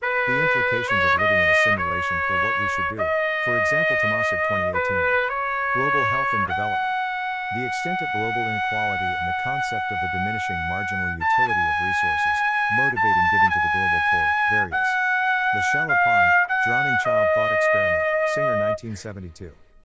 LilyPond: \new Staff \with { instrumentName = "trumpet" } { \time 4/4 \tempo 4 = 102 b'4. cis''8 dis''4 cis''4~ | cis''4 dis''2. | b'4 cis''2 fis''4~ | fis''1~ |
fis''2. a''8 gis''8~ | gis''2 a''4 gis''4~ | gis''4 fis''2 f''4 | fis''4 dis''2. | }